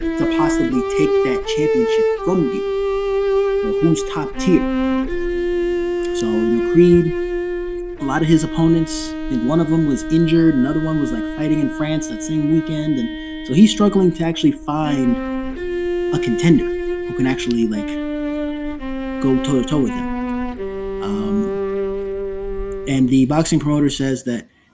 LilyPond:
\new Staff \with { instrumentName = "viola" } { \time 4/4 \tempo 4 = 83 e'4 g'4 a'4 g'4~ | g'2 c'4 f'4~ | f'2. dis'4~ | dis'1~ |
dis'1~ | dis'8 c'4 f'2~ f'8~ | f'8 d'4. c'4. b8~ | b8 g2.~ g8 | }